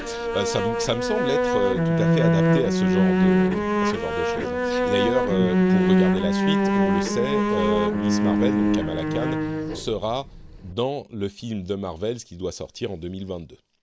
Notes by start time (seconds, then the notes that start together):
0.00 A#3
0.88 B3
1.76 E3
2.63 F#3
3.54 G#3
3.94 A#3
4.43 B3
5.28 F#3
6.17 G3
7.07 G#3
7.92 G#2
8.82 D#3